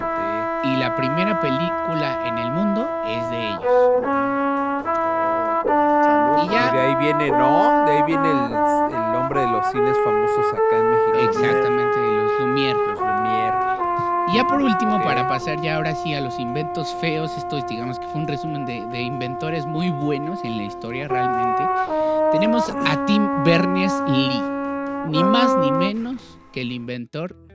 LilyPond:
\new Staff \with { instrumentName = "trombone" } { \time 4/4 \tempo 4 = 74 e'1~ | e'8 b8 cis'4 e'4 d'4 | e'4 d'4 cis'8 d'8 e'8 fis'8 | gis'4 a'4 gis'2 |
fis'4 f'4 fis'4 f'4~ | f'1~ | f'2 fis'4 dis'4 | cis'2. c'4 | }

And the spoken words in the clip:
Sí. y la primera película en el mundo es de ellos. Ujú. Salud. Y por- ya- Y de ahí viene, ¿no? De ahí viene el, el hombre de los cines famosos acá en México. ¿no? Exactamente, los Lumière. Los Lumière. Y ya por último, para pasar ya ahora sí a los inventos feos, esto es, digamos que fue un resumen de, de inventores muy buenos en la historia realmente. Tenemos a Tim Berners-Lee, ni Ay. más ni menos que el inventor